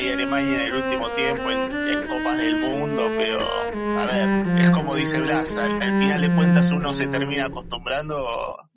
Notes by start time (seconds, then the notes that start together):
0.00 C#4
0.69 C4
1.02 A#3
1.37 C4
1.70 D4
2.05 D#4
2.71 A3
3.42 A#3
3.72 G#3
4.11 G3
4.44 F3
4.79 D#3
5.48 G#3
5.81 G3
6.13 F3
6.83 C#3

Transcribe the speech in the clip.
y Alemania en el último tiempo en, en Copas del Mundo, pero a ver, es como dice Blas, al, final de cuentas uno se termina acostumbrando